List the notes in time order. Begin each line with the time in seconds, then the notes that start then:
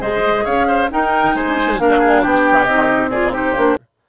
0.00 G#3 G#4 C5 D#5
0.44 C#4 C#5 F5
0.67 C5
0.89 D#4 A#4 G5
1.34 G#3 C5 G#5
1.78 A#3 D4 A#4 F5
1.99 G#4
2.22 B3 G4 G5
2.63 C4 D#4 D#5
3.10 F4 G#4 D5
3.31 D#4 G4 C5
3.56 A#3 D4